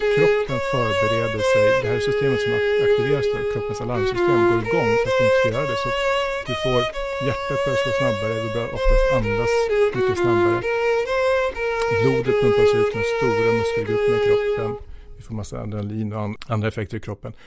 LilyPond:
\new Staff \with { instrumentName = "violin" } { \time 4/4 \tempo 4 = 130 gis'4 cis''2 c''4 | gis'1~ | gis'8 fis'8 f'4 ais'4 c''4 | cis''2 dis''4 cis''4~ |
cis''2. c''4 | ais'4 gis'8 fis'8 f'4 ais'4 | c''4 ais'4. gis'4. | ais'2 gis'2 | }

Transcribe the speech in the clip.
kroppen förbereder sig, det här systemet som aktiveras då, kroppens alarmsystem, går igång fast det inte ska göra det. Så att du får, hjärtat börjar slå snabbare, vi börjar oftast andas mycket snabbare. Blodet pumpas ut till de stora muskelgrupperna i kroppen. Vi får massa adrenalin och andra effekter i kroppen.